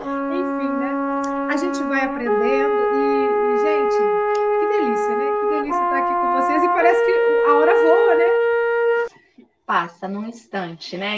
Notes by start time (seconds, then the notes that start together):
0.00 C#4
2.25 G#4
5.69 F4
6.80 A#4